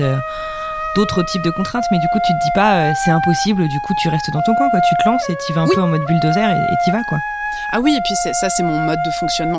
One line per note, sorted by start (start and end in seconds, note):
0.00 1.73 D#5
1.74 2.60 F5
2.60 3.47 G5
3.49 4.35 G#5
4.35 5.22 F5
5.22 6.06 C#5
6.06 6.92 F5
6.92 7.79 G#5
7.82 9.55 F5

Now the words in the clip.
euh, d'autres types de contraintes, mais du coup, tu te dis pas euh, c'est impossible, du coup, tu restes dans ton coin, quoi. Tu te lances et tu vas un peu en mode bulldozer et tu vas, quoi. Ah oui, et puis ça, c'est mon mode de fonctionnement.